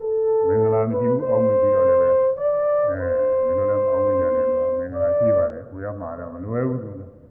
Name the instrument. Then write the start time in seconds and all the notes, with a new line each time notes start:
horn
0.00 A4
0.90 B4
1.19 C5
2.37 D5
2.98 C5
4.92 D5